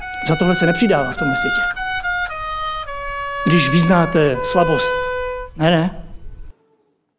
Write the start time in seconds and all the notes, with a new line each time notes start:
0.00 F#5
1.16 F5
1.75 F#5
2.03 F5
2.28 D#5
2.86 C#5
4.33 B4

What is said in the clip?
Za tohle se nepřidává v tomhle světě. Když vyznáte slabost, ne, ne.